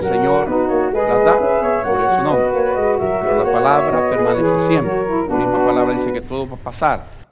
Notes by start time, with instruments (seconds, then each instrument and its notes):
0.00 tuba F#3, saxophone F#4, flute A#4 F#5
0.45 tuba B3, saxophone D#4, flute F#4 B4
0.67 tuba A#3, flute C#5
0.91 tuba G#3, saxophone G#4, flute B4 D#5
1.39 tuba C#4, flute E5
1.60 tuba B3, flute C#5
1.83 tuba A#3, saxophone F#4, flute F#5
2.08 tuba F#3
2.27 tuba B3, flute B4 D#5
2.53 tuba A#3, flute C#5
2.74 tuba G#3, flute D#5
2.98 tuba F#3, flute A#4 E5
3.24 tuba G#3, flute B4
3.43 tuba A#3, flute C#5 F#5
3.68 flute E5
3.90 tuba B3, flute D#5
4.12 saxophone G#4, flute B4
4.24 saxophone A4
4.33 tuba E3, saxophone G#4, flute C#5
4.81 tuba F#3, saxophone F#4, flute A#4
5.06 saxophone E4
5.26 tuba B3, saxophone D4, flute F#4
5.32 flute B4